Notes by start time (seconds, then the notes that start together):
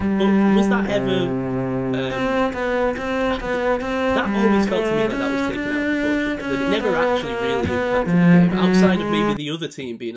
0.00 G3
0.86 C3
2.10 C4
2.53 B3
2.97 C4
3.40 B3
3.80 C4
4.24 G3
4.68 A3
5.10 C#4
5.53 D4
6.40 C#4
6.80 B3
7.21 A#3
7.67 B3
8.06 F3
8.52 F#3
8.94 G#3